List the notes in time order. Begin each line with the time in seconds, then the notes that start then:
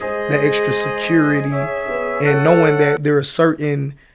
0.00 G#3 G#4 C5 D#5
1.49 C#4 C#5 E5
1.88 B3
2.24 A3 A4 F#5